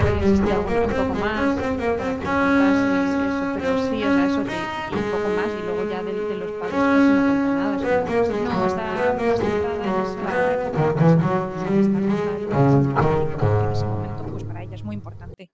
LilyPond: \new Staff \with { instrumentName = "double bass" } { \time 4/4 \tempo 4 = 134 gis8 g8 gis8 ais8 c'8 gis8 cis'8 c'8 | ais8 c'8 cis'2. | c'4 cis'4 dis'4 gis4~ | gis2. cis'4~ |
cis'4. b8 ais8 gis8 fis4 | b8 ais8 gis4 fis4 b4 | dis8 e8 fis4 g4 gis4 | cis4 dis4 gis,2 | }